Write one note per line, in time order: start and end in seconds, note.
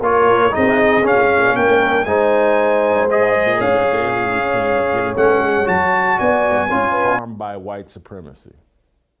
0.00 0.51 A#3
0.00 0.50 F4
0.00 0.53 A#4
0.00 0.54 C#5
0.50 1.04 C4
0.50 1.02 D#4
0.50 1.56 G#4
0.50 1.05 D#5
1.03 2.06 C#4
1.03 1.56 C#4
1.03 1.56 F5
1.56 2.04 A#3
1.56 2.06 A#4
1.56 2.04 G5
2.04 3.58 G#3
2.04 3.09 D#4
2.04 3.58 C5
2.04 3.07 G#5
3.10 5.15 G#4
3.10 3.60 D#5
3.58 5.14 C#4
3.58 6.15 C#5
3.58 5.14 F5
5.15 5.41 A3
5.15 5.65 C#4
5.15 5.68 F#5
5.41 5.67 G#3
5.65 6.19 F#3
5.65 6.68 F#4
5.65 6.19 A5
6.17 6.71 B3
6.17 6.68 D5
6.17 7.19 G#5
6.69 7.19 C#4
6.69 7.19 F4
6.69 6.91 C#5
6.91 7.17 B4